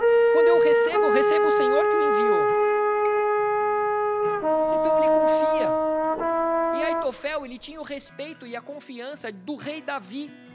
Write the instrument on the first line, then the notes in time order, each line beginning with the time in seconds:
trombone
0.00 A#4
0.93 G#4
4.41 D#4
6.19 E4